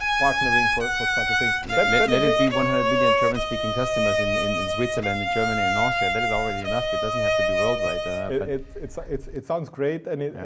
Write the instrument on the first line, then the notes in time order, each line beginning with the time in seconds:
violin
0.00 G#5
0.80 F#5
1.69 F5
2.08 D#5
2.50 C#5
3.35 D#5
5.03 F5
6.64 D#5